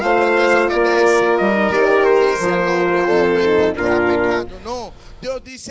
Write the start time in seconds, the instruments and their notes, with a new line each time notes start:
0.00 bassoon A3, horn F4, violin C5, trumpet F5
0.69 bassoon A#3, violin A#4, trumpet D5
1.37 bassoon G3, trumpet D#5
1.54 horn D#4
1.69 bassoon D#3, horn G4, trumpet D5
2.05 trumpet C5
2.39 bassoon F3, horn F4
3.06 bassoon F2, violin A4
3.43 horn D#4
3.74 bassoon A#2, horn D4, violin F4, trumpet A#4